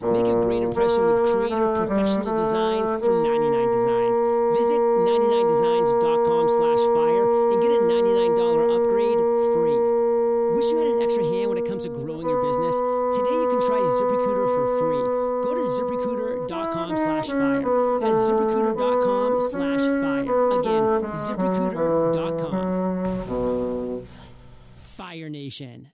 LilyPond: \new Staff \with { instrumentName = "bassoon" } { \time 4/4 \tempo 4 = 80 ais,4 ais4 a8 g8 a4 | ais1~ | ais1~ | ais1~ |
ais16 b2.~ b8.~ | b2 e'8 dis'8 cis'8 b8 | a4 b4 cis'4 b8 a8 | gis8 fis8 e4 fis4 b,4 | }